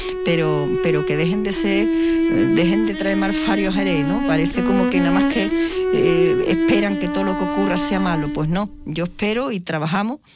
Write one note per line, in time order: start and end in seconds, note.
0.00 1.55 F#4
1.55 2.92 E4
2.92 3.71 D#4
3.72 4.51 C#4
4.55 4.92 B3
4.92 5.31 C#4
5.31 5.49 D#4
5.49 5.69 E4
5.71 6.46 F#4
6.46 6.85 E4
6.88 8.45 D4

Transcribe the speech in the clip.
Pero, pero que dejen de ser, dejen de traer malfarios a Jerez, ¿no? Parece como que nada más que eh, esperan que todo lo que ocurra sea malo. Pues no, yo espero y trabajamos